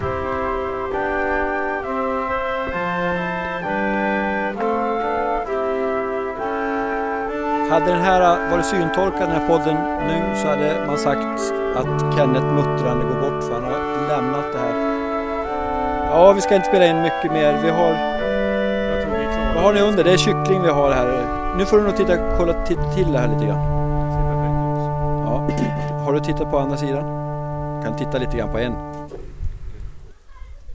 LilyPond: <<
  \new Staff \with { instrumentName = "flute" } { \time 4/4 \tempo 4 = 66 c''4 g''4 e''4 a''4 | g''4 f''4 e''4 g''4 | a''4 g''4 fis''4 e''4~ | e''4 d''2. |
e''4 fis''4 g''4 fis''4 | e''2 d''2 | e''4 fis''2.~ | fis''1 | }
  \new Staff \with { instrumentName = "clarinet" } { \time 4/4 g'2~ g'8 c''4. | b'4 a'4 g'4 a'4~ | a'2. b'4 | a'8 g'8 fis'2 a'4~ |
a'2 b'8 cis''8 d''4~ | d''4 cis''4 a'2~ | a'1~ | a'1 | }
  \new Staff \with { instrumentName = "trombone" } { \time 4/4 e'4 d'4 c'4 f'8 e'8 | d'4 c'8 d'8 e'2 | d'4 e'4 d'2 | cis'4 a2 fis'4 |
e'4 d'4. e'8 fis'8 d'8 | b'4 a'8 g'8 fis'2 | cis'4 d'2.~ | d'1 | }
  \new Staff \with { instrumentName = "double bass" } { \time 4/4 c'4 b4 c'4 f4 | g4 a8 b8 c'4 cis'4 | d'4 cis'4 d'4 g4 | a4 d2 d'4 |
cis'4 c'4 b4 a4 | g4 a4 d4 d'4 | a4 d2.~ | d1 | }
>>